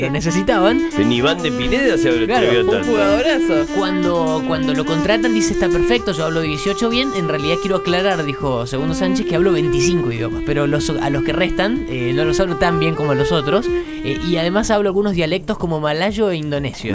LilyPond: \new Staff \with { instrumentName = "viola" } { \time 4/4 \tempo 4 = 130 cis'8 d'8 e'4 d'8 cis'8 b4 | e'4 fis'4 d'4 e'4 | d'4 c'4. d'8 e'4 | f'4 g'2.~ |
g'2. c'4 | f'2 e'2~ | e'2 f'4 g'4 | a'4 g'8 f'8 dis'2 | }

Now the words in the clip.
lo necesitaban. Pero Ni Iván de Pineda se Claro, atrevió Un tanto. jugadorazo. Cuando, cuando lo contratan dice está perfecto, yo hablo 18 bien, en realidad quiero aclarar, dijo Segundo Sánchez, que hablo 25 idiomas, pero los, a los que restan eh, no los hablo tan bien como a los otros, eh, y además hablo algunos dialectos como malayo e indonesio.